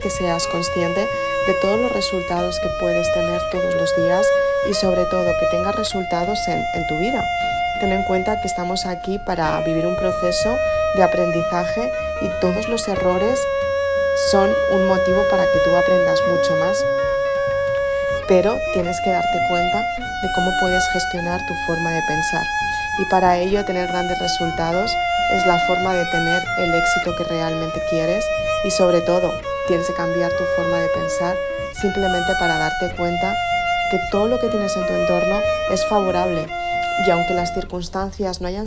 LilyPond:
\new Staff \with { instrumentName = "violin" } { \time 4/4 \tempo 4 = 51 cis''2 dis''4 cis''4 | dis''4 f''2. | dis''2. cis''4~ | cis''2.~ cis''8 dis''8 |
f''4 fis''4 gis''2 | fis''4 f''4 fis''8 f''8 dis''4~ | dis''4 cis''2 fis''4 | f''4 dis''2 f''4 | }